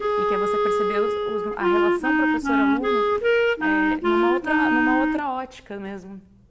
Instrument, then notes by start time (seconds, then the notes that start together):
clarinet
0.00 G#4
1.60 F4
2.00 D#4
2.41 C#4
2.80 G#4
3.20 A#4
3.57 D#4
4.01 F4
4.42 D#4